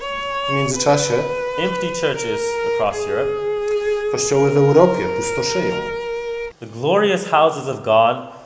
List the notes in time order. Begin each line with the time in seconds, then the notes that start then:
0.00 C#5
0.74 B4
2.14 A#4
2.91 G#4
4.33 A#4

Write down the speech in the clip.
W międzyczasie empty churches across Europe, kościoły w Europie pustoszeją. the glorious houses of God